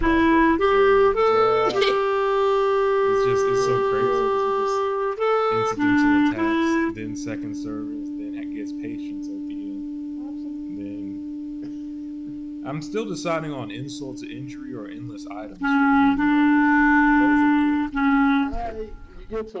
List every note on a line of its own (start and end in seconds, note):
0.01 0.58 E4
0.58 1.14 G4
1.14 1.72 A4
1.73 5.17 G4
5.17 5.75 A4
5.76 6.34 D4
6.35 6.91 E4
6.91 15.56 D4
15.60 16.16 C#4
16.16 17.89 D4
17.92 18.50 C#4